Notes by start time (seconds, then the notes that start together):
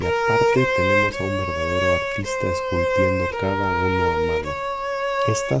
0.02 A#4
0.55 C5
1.11 C#5
2.24 C5
3.32 A#4
4.44 C#5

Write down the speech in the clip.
y aparte tenemos a un verdadero artista esculpiendo cada uno a mano. Esta